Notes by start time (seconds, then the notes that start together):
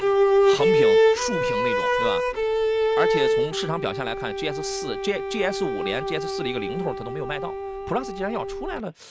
0.00 G4
0.58 A4
1.16 B4
2.35 A4
3.50 G4